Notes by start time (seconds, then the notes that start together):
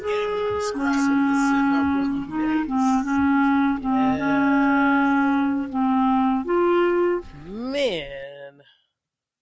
0.00 G#4
0.74 C#4
2.27 D#4
2.66 C4
3.03 C#4
3.80 C4
4.17 C#4
5.69 C4
6.45 F4